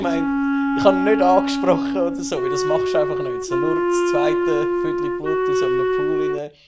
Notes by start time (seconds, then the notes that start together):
0.00 C#4
2.33 F#4
3.48 F4
5.22 F#4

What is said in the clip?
meine, ich habe ihn nicht angesprochen oder so, weil das machst du einfach nicht. So nur das zweite Viertel Blut in so einem Pool rein,